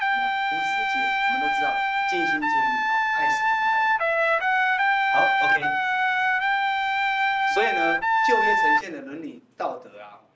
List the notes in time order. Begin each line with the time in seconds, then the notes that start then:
0.00 G5
2.41 A5
3.99 E5
4.40 F#5
4.78 G5
5.61 F#5
6.40 G5
8.01 A5